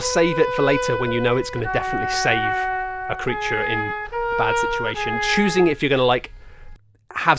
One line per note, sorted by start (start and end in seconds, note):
0.00 1.63 B4
1.63 3.27 F#4
3.27 4.09 G#4
4.11 4.94 A#4
4.94 5.76 G#4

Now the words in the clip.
save it for later when you know it's going to definitely save a creature in a bad situation? Choosing if you're going to like have